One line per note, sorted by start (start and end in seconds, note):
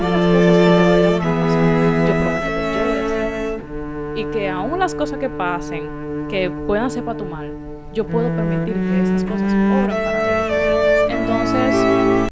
0.00 1.21 F3
0.00 1.22 F4
0.00 1.23 A4
0.00 1.20 D5
1.21 2.39 E3
1.21 2.40 B3
1.21 2.40 G#4
1.21 3.60 E5
2.39 3.58 A3
2.39 3.59 C#4
2.39 11.70 A4
3.59 8.08 D3
3.59 11.09 D4
3.59 9.89 F#5
8.08 8.67 E3
8.67 9.27 F#3
9.29 9.89 G3
9.89 11.09 A3
9.89 10.49 E5
10.49 11.09 D5
11.09 12.29 A2
11.09 12.29 C#4
11.09 12.29 E5
11.71 12.29 G4